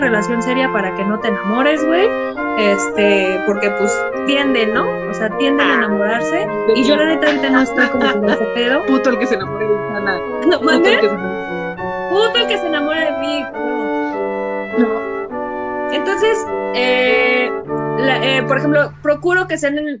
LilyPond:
<<
  \new Staff \with { instrumentName = "trumpet" } { \time 4/4 \tempo 4 = 102 c''2 d''4 dis''4 | f''4 g''4 f''4 dis''4~ | dis''4 d''4 dis''4 c''4 | f''2 dis''2 |
cis''2 e''4 fis''4 | a''4 g''2 fis''4 | e''2 d''2 | e''2 d''2 | }
  \new Staff \with { instrumentName = "horn" } { \time 4/4 a'2 ais'4 c''4 | ais'4. dis''8 c''2~ | c''4 ais'2 gis'4~ | gis'4 cis''2 c''4 |
gis'2 cis''4 a'8 b'8 | cis''4 d''4 e''4 a'4 | b'4 a'8 g'8 fis'2 | b'4 a'8 g'8 fis'2 | }
  \new Staff \with { instrumentName = "trombone" } { \time 4/4 f'2. g'4 | f'4 dis'8 g'8 gis'4 g'4 | gis'8 g'8 f'4 dis'2 | cis'8 dis'8 cis'4 ais'4 gis'8 fis'8 |
e'4. dis'8 cis'2 | fis'2 e'4 d'4~ | d'4 cis'4 d'2~ | d'4 cis'4 a2 | }
  \new Staff \with { instrumentName = "tuba" } { \time 4/4 f2 ais4 c'4 | d'4 dis'4 gis8 ais8 c'8 gis8 | f4 ais8 gis8 g8 dis8 gis8 g8 | cis'8 c'8 ais8 gis8 fis4 gis4 |
cis4 cis'8 b8 a8 gis8 fis8 f8 | fis4 b4 cis'4 d'4 | g4 a4 b4. a8 | g4 a4 d2 | }
>>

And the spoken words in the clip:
relación seria para que no te enamores, güey. Este, porque pues tienden, ¿no? O sea, tienden a enamorarse. Y yo la neta ahorita no estoy como con ese pedo. Puto el que se enamore de Insana. ¿No, Puto el que se enamore. Puto el que se enamora de mi hija, huevo. No. Entonces, eh, la- eh, por ejemplo, procuro que sean, en-